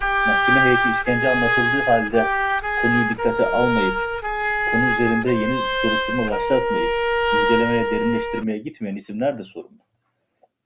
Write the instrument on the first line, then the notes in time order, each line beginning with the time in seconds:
oboe
0.00 G4
1.04 G#4
2.13 G4
2.62 G#4
3.18 A#4
4.22 G#4
5.25 C5
6.31 A#4